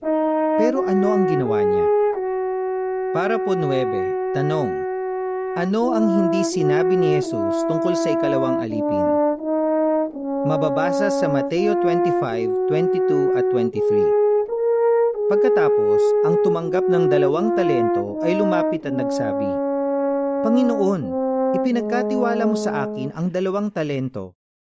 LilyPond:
\new Staff \with { instrumentName = "horn" } { \time 4/4 \tempo 4 = 83 dis'4 fis'4 gis'4 fis'4~ | fis'1 | e'4 fis'4 e'2 | d'4 dis'4 cis'2 |
f'4 fis'2 gis'4 | ais'4 gis'2 fis'4 | f'4 dis'4 cis'2~ | cis'4 c'4 gis2 | }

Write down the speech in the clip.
Pero ano ang ginawa niya? Para po 9, tanong. Ano ang hindi sinabi ni Jesus tungkol sa ikalawang alipin? Mababasa sa Mateo 25, 22 at 23. Pagkatapos, ang tumanggap ng dalawang talento ay lumapit at nagsabi, Panginoon, ipinagkatiwala mo sa akin ang dalawang talento